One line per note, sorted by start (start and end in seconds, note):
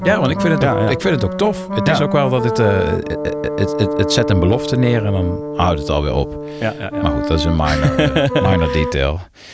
0.00 0.33 F#3
0.33 0.65 G3
0.65 0.99 E3
1.02 1.68 F#3
1.68 2.34 G3
2.34 3.00 A3
3.00 6.88 D3
6.89 7.57 D4
7.60 8.27 C4
8.27 8.94 B3